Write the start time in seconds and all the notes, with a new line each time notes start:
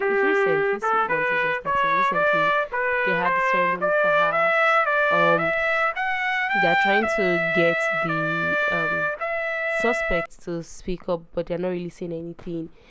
0.00 G4
0.82 A4
1.08 B4
1.65 C#5
2.13 D5
2.71 B4
3.23 C5
3.80 D5
4.31 E5
4.85 D5
5.38 E5
5.95 F#5
6.49 G5
7.02 E5
8.08 D5
9.20 E5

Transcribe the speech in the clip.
It's recent. This month is just starting. Recently they had the ceremony for her. Um they're trying to get the um suspects to speak up but they're not really saying anything.